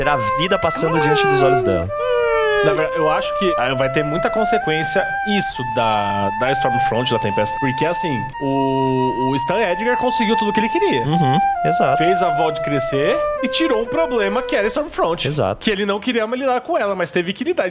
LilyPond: \new Staff \with { instrumentName = "flute" } { \time 4/4 \tempo 4 = 130 c''4 e''4 g''4 f''8 e''8 | d''2 c''4 d''4 | e''4. f''8 g''2 | a''2 g''4 a''4~ |
a''2 ais''2~ | ais''4 a''2. | g''4 f''2 e''4 | d''4 c''4 b'2 | }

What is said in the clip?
Era a vida passando diante dos olhos dela. Na verdade, eu acho que ah, vai ter muita consequência isso da, da Stormfront, da Tempesta. Porque, assim, o, o Stan Edgar conseguiu tudo que ele queria. Uhum, exato. Fez a Vault crescer e tirou um problema que era a Stormfront. Exato. Que ele não queria mais lidar com ela, mas teve que lidar.